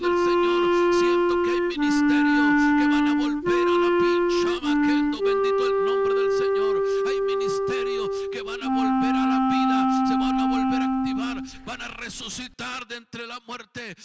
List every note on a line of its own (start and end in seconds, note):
0.00 1.73 F4
1.75 3.42 D4
3.42 4.57 F4
4.60 5.16 D4
5.16 8.61 G4
8.61 11.50 C4